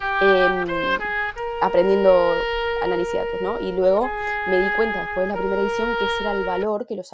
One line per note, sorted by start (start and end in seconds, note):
0.00 0.65 G4
0.67 0.98 C5
0.98 1.32 G#4
1.35 4.02 A#4
4.02 5.33 G#4
5.33 6.65 A#4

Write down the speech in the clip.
em, aprendiendo análisis de datos, ¿no? Y luego me di cuenta después de la primera edición que ese era el valor que los